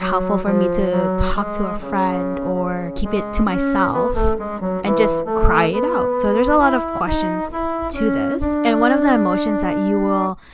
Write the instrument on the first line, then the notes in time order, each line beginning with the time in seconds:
bassoon
0.00 F#3
0.45 F3
0.91 F#3
1.34 G#3
1.80 C#3
3.03 G#3
3.47 C#4
3.92 B3
4.14 A3
4.38 G#3
4.60 F#3
4.84 E3
5.24 A3
5.72 B3
6.58 E4
7.06 D#4
7.51 E4
7.93 C#4
8.40 D4